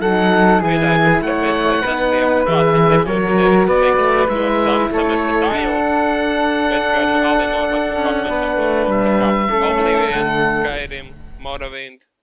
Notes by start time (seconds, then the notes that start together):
0.00 F#3 D#4 A4 F#5
0.59 E3 E4 G#4 G#5
1.21 A3 C#5 F#5
1.81 B3 D#4 B4
2.45 E3 G#4 E5
3.05 F#3 F#4 A#4 C#5
3.66 B3 B4 D5
3.96 A3
4.28 G#3 E4 E5
4.90 A3 A4 C#5
5.52 D4 F#5
7.96 C#4
8.27 B3 B4
8.56 A3
8.86 G3 E5
9.49 A3 C#4 A4
10.09 D3 A3 F#5